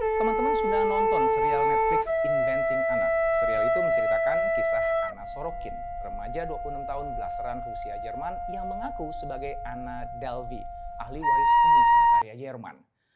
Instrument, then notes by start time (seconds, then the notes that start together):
flute
0.00 A4
2.05 E5
5.10 F5
11.21 A#5